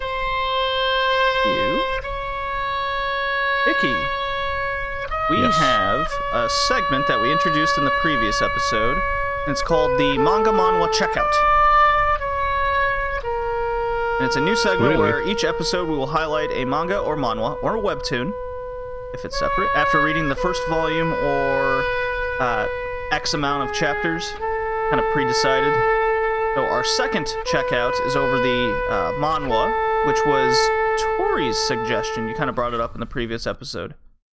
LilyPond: \new Staff \with { instrumentName = "oboe" } { \time 4/4 \tempo 4 = 59 c''2 cis''2~ | cis''4 dis''4 cis''2~ | cis''4. b'8 a'4 d''4 | cis''4 ais'2. |
b'2. cis''4 | b'2. gis'4 | a'2. b'4~ | b'4 a'2. | }